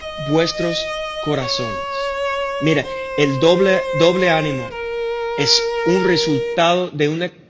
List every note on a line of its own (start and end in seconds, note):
0.00 1.40 D#5
1.40 2.81 C#5
2.83 4.70 C5
4.70 6.58 A#4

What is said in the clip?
vuestros corazones. Mira, el doble, doble ánimo es un resultado de una